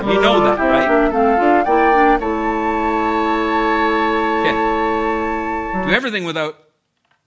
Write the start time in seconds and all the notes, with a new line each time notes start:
0.00 G3 G4 A#4 D5
0.30 F4 A4
0.56 C4 E4 G4 E5
0.85 A#3 D4
1.09 A3 C4 A4 F5
1.37 D4 F4
1.64 A#3 E4 D5 G5
1.92 D4
2.18 A3 E4 C#5 A5
5.72 F#3